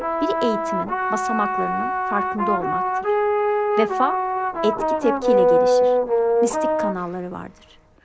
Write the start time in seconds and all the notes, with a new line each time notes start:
0.00 E4
0.88 F#4
2.38 F4
2.61 F#4
3.04 G#4
3.89 F#4
4.54 E4
4.79 D#4
5.02 C#4
5.20 B3
6.06 A#3
6.52 D#4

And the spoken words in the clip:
Bir eğitimin basamaklarının farkında olmaktır. Vefa etki tepkiyle gelişir. Mistik kanalları vardır.